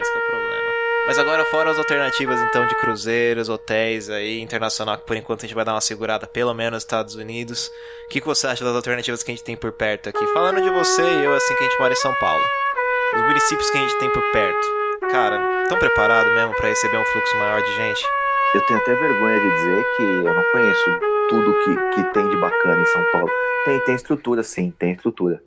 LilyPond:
\new Staff \with { instrumentName = "trumpet" } { \time 4/4 \tempo 4 = 80 ais'2. a'4 | ais'1~ | ais'1~ | ais'4. gis'8 fis'4 b'4 |
cis''4 b'8 a'8 gis'2 | fis'4 ais'4 b'2 | cis''4 b'2 ais'4 | gis'4 fis'8 gis'8 ais'4 b'4 | }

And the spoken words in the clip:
Esse que é o problema. Mas agora, fora as alternativas, então, de cruzeiros, hotéis aí, internacional, que por enquanto a gente vai dar uma segurada, pelo menos nos Estados Unidos. O que, que você acha das alternativas que a gente tem por perto aqui? Falando de você e eu, assim, que a gente mora em São Paulo. Dos municípios que a gente tem por perto. Cara, tão preparado mesmo para receber um fluxo maior de gente? Eu tenho até vergonha de dizer que eu não conheço tudo que, que tem de bacana em São Paulo. Tem, tem estrutura, sim, tem estrutura.